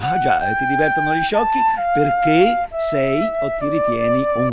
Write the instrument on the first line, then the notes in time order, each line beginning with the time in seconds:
flute
0.00 F#5
0.39 G5
1.33 A5
1.76 F5
2.71 E5
3.60 D5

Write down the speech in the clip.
Ah già, eh, ti divertono gli sciocchi perché sei o ti ritieni un